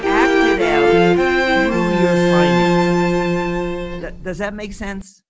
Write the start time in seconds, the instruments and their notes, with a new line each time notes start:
0.00 cello A#3, viola E4, violin G4 G5
0.57 cello A3, viola F4, violin A4 F5
0.91 cello F3
1.16 cello C4, violin C5 G5
1.46 viola E4
1.71 cello F3, viola F4, violin A5